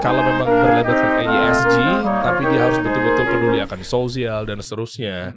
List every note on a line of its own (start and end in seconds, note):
0.00 0.40 G#3
0.00 0.42 D#4
0.00 0.44 C5
0.00 0.40 G#5
0.44 0.85 A#3
0.44 0.82 D4
0.44 0.64 A#4
0.44 0.82 F5
0.64 0.83 G#4
0.82 1.23 C4
0.82 1.22 D#4
0.82 1.23 G4
0.82 1.32 D#5
1.23 1.63 A3
1.23 1.62 C4
1.23 2.04 F4
1.33 1.40 F5
1.40 1.60 D#5
1.62 1.83 A#3
1.62 1.82 C#4
1.62 1.83 A#4
1.82 2.02 G#3
1.82 2.00 C4
1.82 2.03 C5
2.00 2.22 G3
2.00 2.40 A#3
2.00 2.24 D#4
2.00 2.85 C#5
2.25 2.41 F3
2.25 2.41 F4
2.41 2.81 D#3
2.41 3.21 D#4
2.41 2.81 G4
2.83 3.03 G#3
2.83 3.64 G#4
2.83 3.24 C5
3.03 3.23 A#3
3.23 3.40 C#4
3.23 3.43 F4
3.23 3.44 A#4
3.40 3.60 A#3
3.40 3.63 C#4
3.40 3.54 C5
3.55 3.65 C#5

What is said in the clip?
Kalau memang berlabelkan ESG, Hmm. tapi dia harus betul-betul peduli akan sosial dan seterusnya.